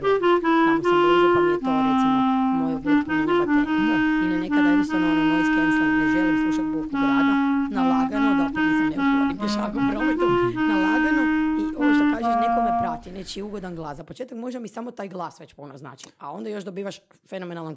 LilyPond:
\new Staff \with { instrumentName = "clarinet" } { \time 4/4 \tempo 4 = 148 g'8 f'8 e'4 f'2 | c'2. d'8 dis'8 | f'8 d'8 dis'2 d'4 | dis'1~ |
dis'4 cis'2 c'4 | cis'4 dis'4 cis'4 gis4 | cis'8 dis'8 f'4 dis'2~ | dis'4 d'4 ais2 | }